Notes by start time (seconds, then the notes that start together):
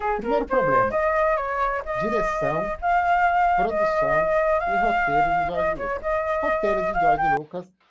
0.00 G#4
0.23 A#4
0.49 C5
0.91 D#5
1.36 C#5
1.85 D#5
2.81 F5
3.69 D#5
4.59 F5
5.53 D#5
5.77 C#5
6.01 D#5
6.93 F5
7.17 G5